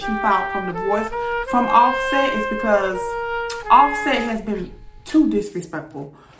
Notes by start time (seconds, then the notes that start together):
0.00 G4
0.73 A4
1.10 A#4
1.46 C5
2.93 A#4
3.64 G#4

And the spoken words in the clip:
she filed from divorce from Offset is because Offset has been too disrespectful